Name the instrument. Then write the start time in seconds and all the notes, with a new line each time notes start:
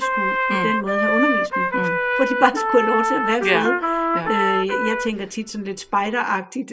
trumpet
0.00 C5
0.86 D5
1.51 C5
1.71 B4
2.55 A4
3.40 G4
3.63 F4
3.82 E4
4.25 A4
4.69 B4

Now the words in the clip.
skulle på mm. den måde have undervisning. Mm. For de bare skulle have lov til at være fred. Yeah. Yeah. Øh, jeg tænker tit sådan lidt spideragtigt,